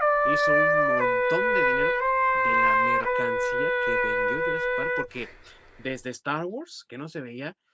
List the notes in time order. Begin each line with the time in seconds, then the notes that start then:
0.00 D5
0.99 B4
2.00 C5
3.04 B4